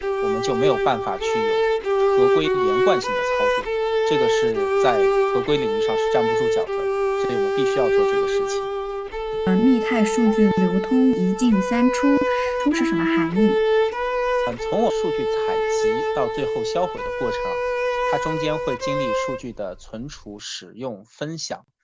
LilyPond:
\new Staff \with { instrumentName = "violin" } { \time 4/4 \tempo 4 = 99 g'2 a'4 g'4 | fis'4 b'4 a'4. g'8~ | g'4 a'2 g'4~ | g'2. a'4~ |
a'2. b'4~ | b'4 e'4 a'4 b'4 | a'1 | b'2. c''4 | }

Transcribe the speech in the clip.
我们就没有办法去有合规连贯性的操作。这个是在合规领域上是站不住脚的，所以我们必须要做这个事情。呃，密态数据流通一进三出，出是什么含义？嗯，从我数据采集到最后销毁的过程，它中间会经历数据的存储、使用、分享